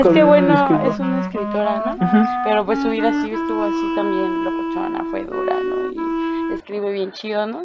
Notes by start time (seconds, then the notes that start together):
0.01 F#3
0.68 G#3
0.97 F#3
1.32 G#3
1.62 A3
1.97 B3
2.66 C#4
2.94 D4
3.30 E4
5.27 F#4
5.93 E4